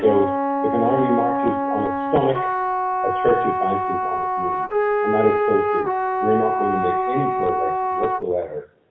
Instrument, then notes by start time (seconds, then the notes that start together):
trombone
0.00 C#4
2.34 F#4
4.71 G#4
5.86 F#4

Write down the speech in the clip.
goes, if an army marches on its stomach, a church advances on its knees. And that is so true. We're not going to make any progress whatsoever